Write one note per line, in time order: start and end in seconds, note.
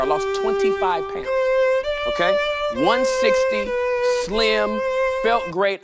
0.00 1.23 G4
1.24 1.83 C5
1.83 2.75 D5
2.75 3.65 C5
3.65 4.26 B4
4.32 5.52 C5